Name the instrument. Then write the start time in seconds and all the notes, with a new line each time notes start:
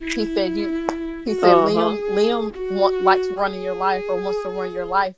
viola
0.00 E4
1.26 F#4
1.66 G#4
2.55 F#4
3.36 G#4